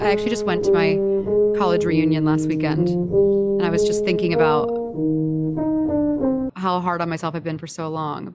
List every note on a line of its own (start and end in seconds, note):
0.00 0.62 G#3
0.63 1.25 G3
1.25 1.87 G#3
1.87 2.76 D#3
2.76 3.07 F3
3.11 3.71 G3
3.71 4.32 G#3
4.32 4.93 A#3
4.93 5.55 D#3
5.56 5.87 D#4
5.88 6.19 D4
6.20 6.49 C4